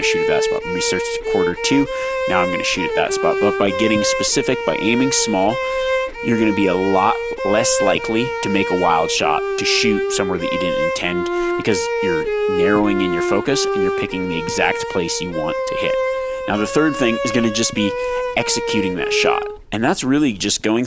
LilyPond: \new Staff \with { instrumentName = "violin" } { \time 4/4 \tempo 4 = 98 a'4 ais'4 a'8 ais'8 c''4~ | c''8 ais'16 a'16 g'4 c''4 ais'4~ | ais'4 c''4 ais'2 | c''4 ais'2 g'4~ |
g'4 c''4 f'4 ais'4 | gis'4 f'4 g'4 ais'4~ | ais'4 c''2 cis''4~ | cis''4 b'4 ais'4 gis'4 | }